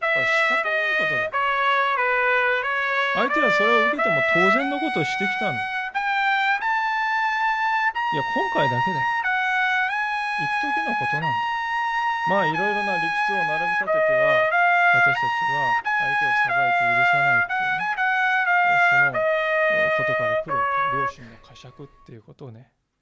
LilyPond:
\new Staff \with { instrumentName = "trumpet" } { \time 4/4 \tempo 4 = 91 e''4 dis''4 cis''4 b'4 | cis''4 d''4 e''4 fis''4~ | fis''4 g''4 a''2 | ais''2 fis''4 gis''4~ |
gis''4 ais''2 gis''4~ | gis''4 dis''4 f''4 ais''4 | gis''4 f''4. fis''8 gis''16 fis''8. | f''4 dis''2 cis''4 | }